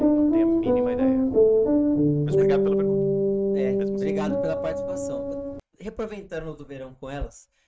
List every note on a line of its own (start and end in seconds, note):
0.00 0.30 D4
0.30 0.63 E4
0.65 0.98 B3
0.98 1.31 C4
1.33 1.65 A3
1.65 1.95 D4
1.95 2.28 D3
2.30 4.27 G3
4.27 5.59 C#4